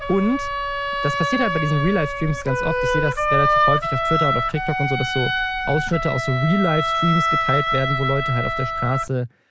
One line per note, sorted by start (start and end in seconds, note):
0.00 2.44 C#5
2.45 3.15 B4
3.16 3.81 D5
3.81 4.51 E5
4.54 5.91 F#5
5.91 9.05 E5